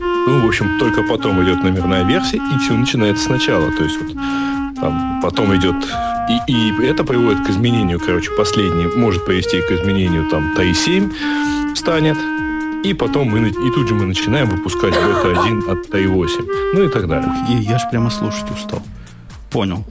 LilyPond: \new Staff \with { instrumentName = "clarinet" } { \time 4/4 \tempo 4 = 102 f'4 dis'4 cis'4 c'4 | cis'4 dis'2 cis'4 | c'4 cis'4 ais4 dis'4 | cis'4 c'8 dis'8 gis'2 |
ais'4 dis'2 d'4 | dis'2 cis'8 dis'8 f'4 | dis'4 f'2 dis'8 f'8 | g'4 c'4 ais8 gis4. | }